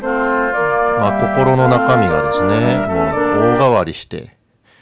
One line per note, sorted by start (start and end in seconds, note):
0.00 0.52 A3
0.00 0.52 C4
0.00 1.05 F4
0.00 0.53 C5
0.53 1.57 A#3
0.53 1.02 A#3
0.53 1.03 D5
1.02 1.54 G3
1.02 1.57 G4
1.02 1.55 E5
1.57 2.06 A3
1.57 2.09 C4
1.57 2.60 F4
1.57 2.08 F5
2.06 2.58 A#3
2.06 2.34 A#3
2.06 2.60 D5
2.34 2.86 D4
2.60 2.88 G3
2.60 2.87 A#4
2.60 3.12 E5
2.86 3.13 A3
2.86 3.11 C#4
2.86 3.39 A4
3.12 3.62 A#3
3.12 3.62 D4
3.12 3.62 D5
3.39 3.62 G4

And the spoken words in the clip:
まあ心の中身がですね、もう大変わりして、